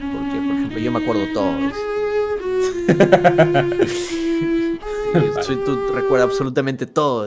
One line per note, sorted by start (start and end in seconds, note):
0.00 0.68 C#4
0.70 1.38 D#4
1.38 1.70 C#4
1.70 2.39 G#4
2.40 2.72 F#4
2.72 4.08 F4
4.09 4.77 E4
4.81 5.45 G#4
5.45 6.46 G4